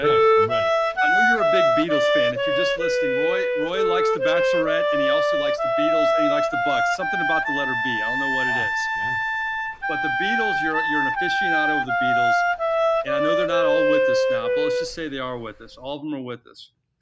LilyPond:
\new Staff \with { instrumentName = "clarinet" } { \time 4/4 \tempo 4 = 129 a'4 e''4 fis''4 e''4 | d''4 cis''4 b'2 | a'4 c''4 d''2 | e''2 f''4 g''4 |
a''1~ | a''4 g''2 a''4 | g''4. f''4. e''4 | d''4 c''2 b'4 | }